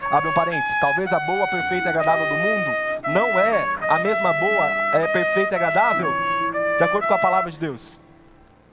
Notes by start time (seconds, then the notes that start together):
0.00 C#5
0.50 G#5
1.05 F#5
1.99 D#5
3.03 E5
3.51 C#5
3.81 D#5
4.04 E5
5.01 D#5
5.54 E5
6.02 C#5
6.53 D5
7.00 E5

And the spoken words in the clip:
Abre um parênteses. Talvez a boa, perfeita e agradável do mundo não é a mesma boa, é, perfeita e agradável, de acordo com a palavra de Deus.